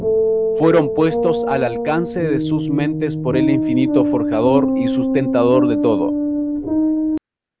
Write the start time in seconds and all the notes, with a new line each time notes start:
0.00 A3
1.09 A#3
2.18 D#3
3.31 D#4
3.86 D4
4.43 C4
5.50 D4
6.66 D#4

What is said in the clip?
fueron puestos al alcance de sus mentes por el infinito forjador y sustentador de todo.